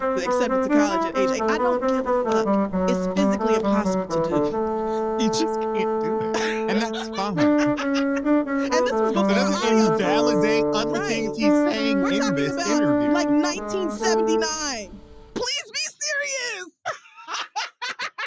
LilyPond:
\new Staff \with { instrumentName = "bassoon" } { \time 4/4 \tempo 4 = 133 c'8 b8 c'8 d'8 e'8 c'8 a8 b8 | c'8 b8 a8 g8 fis4 g8 a8 | g8 fis8 e8 d8 a2~ | a1~ |
a16 d'4 cis'4 d'8 cis'8 b8 a16~ | a16 g4 a4 d4.~ d16~ | d4~ d16 d'8. cis'2 | d'2 gis4 a4 | }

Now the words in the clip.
accepted to college at age 8." I don't give a fuck. It's physically impossible to do. You just can't do it. And that's fine. And this was before It doesn't invalidate other Right. things he's saying We're in talking this about interview. like 1979. Please be serious.